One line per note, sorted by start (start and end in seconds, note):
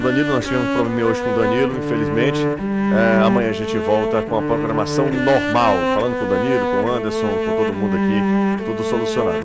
0.00 0.41 D4
0.44 0.85 C#4
0.85 1.71 B3
1.72 2.58 D3
2.59 3.42 G3
3.42 4.27 A3
4.27 5.12 D3
5.14 5.57 D4
5.57 6.00 C4
6.00 6.86 B3
6.88 7.73 A3
7.73 8.58 G3
8.58 9.42 A3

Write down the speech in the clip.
Danilo. Nós tivemos problema hoje com o Danilo, infelizmente. É, amanhã a gente volta com a programação normal, falando com o Danilo, com o Anderson, com todo mundo aqui, tudo solucionado.